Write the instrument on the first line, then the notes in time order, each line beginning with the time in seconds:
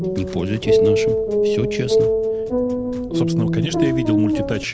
tuba
0.00 F#3
0.65 A3
1.27 G#3
1.88 A3
2.50 B3
3.10 E3
3.73 E4
4.04 D#4
4.33 C#4